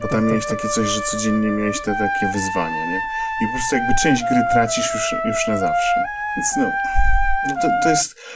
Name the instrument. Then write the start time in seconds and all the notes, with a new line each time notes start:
flute
0.00 D5
1.86 G5
2.33 A5
3.72 G5
4.19 F5
4.66 E5
5.59 F5
6.04 G#5
6.51 G5
7.55 F5